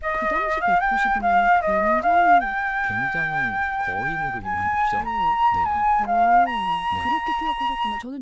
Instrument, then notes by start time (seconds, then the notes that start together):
flute
0.01 D#5
0.61 F5
0.80 G5
1.21 F5
1.61 D#5
2.02 F5
2.40 G5
4.43 G#5
5.04 A#5
5.64 G#5
6.06 F5
6.45 A#5